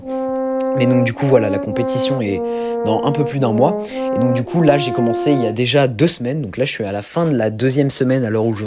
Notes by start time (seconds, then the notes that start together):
0.00 C4
1.12 C#4
1.67 C4
2.24 A#3
3.35 G#3
3.88 C4
4.45 F4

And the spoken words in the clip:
Mais donc du coup voilà, la compétition est dans un peu plus d'un mois. Et donc du coup là j'ai commencé il y a déjà deux semaines. Donc là je suis à la fin de la deuxième semaine à l'heure où je